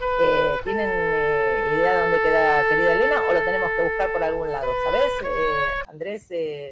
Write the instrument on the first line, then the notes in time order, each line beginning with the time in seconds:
oboe
0.00 B4
0.65 A4
4.61 B4
5.22 C#5